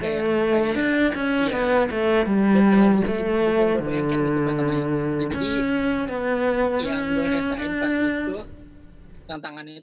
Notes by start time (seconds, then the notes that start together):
0.00 A3
0.75 D4
1.15 C#4
1.51 B3
1.91 A3
2.26 G3
3.07 A3
3.79 D3
5.33 C#4
6.08 B3
6.84 C#4
7.57 D4